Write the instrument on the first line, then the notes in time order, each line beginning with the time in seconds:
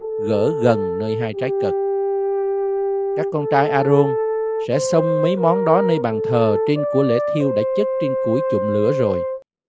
horn
0.00 A4
1.32 G4
3.34 A4
4.70 C5
5.37 A#4
6.08 A4
6.74 D5
7.39 C5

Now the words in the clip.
gỡ gần nơi hai trái cật. Các con trai Aaron sẽ xông mấy món đó nơi bàn thờ trên của lễ thiêu đã chất trên củi chụm lửa rồi.